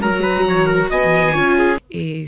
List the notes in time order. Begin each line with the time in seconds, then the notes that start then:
0.00 F#3 F#4 A#4 A#5
0.22 B4
0.48 C#5
0.66 A#4
0.89 B3 D#5 G#5
1.33 C#4 F4 C#5
1.58 G#4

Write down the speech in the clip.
nos despidamos, miren, eh,